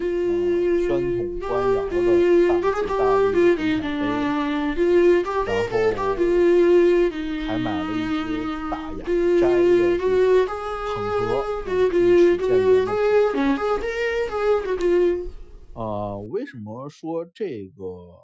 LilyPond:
\new Staff \with { instrumentName = "viola" } { \time 4/4 \tempo 4 = 126 f'2. g'4 | f'4. g'16 gis'16 g'4 f'8 dis'8 | d'2 f'4 g'8 ais'8 | a'8 g'8 f'2 dis'4~ |
dis'2. f'4~ | f'4 fis'4 gis'2~ | gis'8 fis'8 f'4 fis'4 gis'4 | cis'8 gis'8 ais'4 gis'8. fis'16 f'4 | }